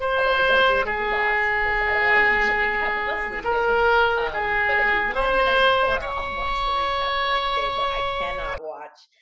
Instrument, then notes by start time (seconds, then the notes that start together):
oboe
0.00 C5
0.85 G#4
3.44 A#4
4.33 G#4
5.15 C5
6.00 C#5